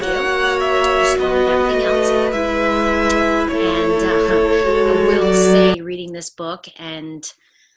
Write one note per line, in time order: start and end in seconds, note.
0.00 1.17 A#3
0.00 2.31 F#4
0.00 1.15 C#5
0.00 0.59 F#5
0.60 1.17 E5
1.18 1.74 B3
1.18 3.50 B4
1.18 2.31 D#5
1.74 2.31 A3
2.31 3.47 G#3
2.31 4.63 E4
2.31 3.47 E5
3.48 4.64 A3
3.48 5.74 A4
3.48 5.21 C#5
4.63 5.20 G#3
4.63 5.74 F#4
5.20 5.74 F#3
5.20 5.74 D5